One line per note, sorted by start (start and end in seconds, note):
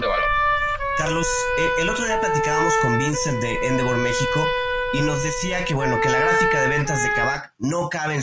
0.00 0.78 D5
0.78 1.04 C#5
1.04 2.08 B4
2.08 3.12 A4
3.12 5.75 B4
5.78 6.83 A4
6.85 7.37 G#4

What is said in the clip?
de valor. Carlos, eh, el otro día platicábamos con Vincent de Endeavor México y nos decía que, bueno, que la gráfica de ventas de Kavak no cabe en